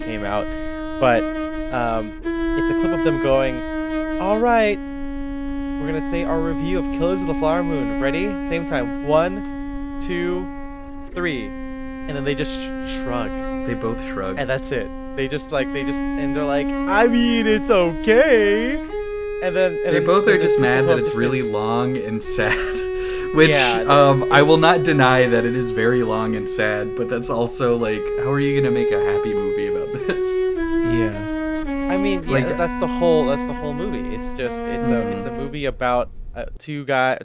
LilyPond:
\new Staff \with { instrumentName = "viola" } { \time 4/4 \tempo 4 = 54 dis'2 e'4 dis'4 | cis'1~ | cis'2 c'2~ | c'2 cis'2 |
dis'4 gis'2. | fis'1~ | fis'4 gis'2 fis'8 e'8 | dis'8 cis'8 b2 ais4 | }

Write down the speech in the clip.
came out, but um, it's a clip of them going, "All right, we're gonna say our review of Killers of the Flower Moon. Ready? Same time. One, two, three, and then they just sh- shrug, They both shrug. and that's it. They just like they just and they're like, I mean, it's okay. And then and they then both are just mad that it's just really been- long and sad. Which Yeah, um, I will not deny that it is very long and sad, but that's also like, how are you gonna make a happy movie about this? yeah. I mean, yeah, Like- that's the whole that's the whole movie. It's just it's a it's Mhm. a movie about uh, two guys.